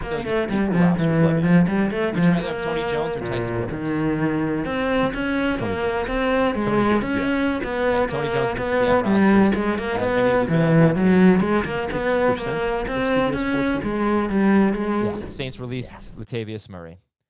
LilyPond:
\new Staff \with { instrumentName = "cello" } { \time 4/4 \tempo 4 = 126 ais8 a8 g8 f8 e4 f8 g8 | a8 f8 ais4.~ ais16 ais,4 dis16~ | dis4.~ dis16 c'4 cis'4 ais16~ | ais8. c'4 gis4 cis'4~ cis'16 |
b4 ais4 b4 g4 | gis8 ais8 b4 e4 fis4 | gis8 ais8 b4 ais4 c'4 | cis'4 gis4 g4 gis4 | }